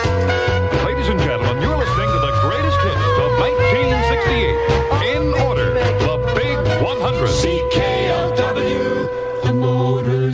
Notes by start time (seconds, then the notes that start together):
0.01 B4
1.96 C#5
3.02 B4
3.98 A#4
5.00 B4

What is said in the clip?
Ladies and gentlemen, you're listening to the greatest hits of 1968. In order, the Big 100. CKLW. The Motor